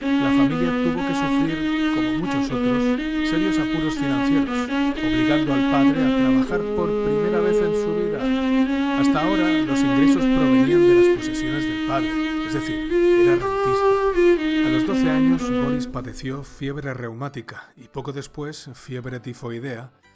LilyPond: \new Staff \with { instrumentName = "viola" } { \time 4/4 \tempo 4 = 121 cis'4 b4 cis'4 dis'4~ | dis'8 cis'8 b4 dis'2 | cis'4 b8 cis'8 dis'4 cis'4 | c'4 gis2.~ |
gis8 c'4 cis'4 dis'4 cis'8~ | cis'8 c'4 f'4 dis'4.~ | dis'2 f'4 g'4~ | g'8 f'8 dis'4 c'4 b4 | }